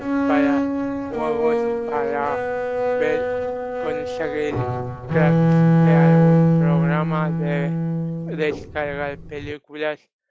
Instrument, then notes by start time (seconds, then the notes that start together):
double bass
0.00 C#4
1.12 A#3
2.24 B3
4.54 B2
5.09 E3